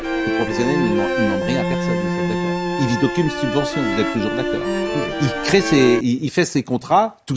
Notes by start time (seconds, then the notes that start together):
0.00 A#3 E4 C5 G5
0.23 A3
0.49 G3 F4 A5
0.68 F3
0.95 C4 G5
1.16 E4
1.38 F3 F4 A5
2.77 F4
3.25 D4 D5
3.70 C#4 E4 E5
4.15 D4 F4 D5
4.63 G3 A#5
4.85 A3 A5
5.08 A#3 E4 G5
5.33 D4
5.55 A3 E4 C#5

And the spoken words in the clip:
Le foot professionnel, il ne demande, rien à personne, nous sommes d'accord. Il vit d'aucune subvention, vous êtes toujours d'accord. Il, crée ses, il, fait ses contrats tout mmh.